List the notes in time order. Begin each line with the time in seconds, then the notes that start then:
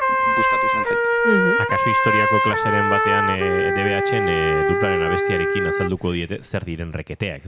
0.00 C5
0.85 A#4
1.69 C5
2.52 A4
3.40 G4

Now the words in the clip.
gustatu izan zait. Akaso historiako klaseren batean e, DBH-en e, duplaren abestiarekin azalduko diete zer diren reketeak.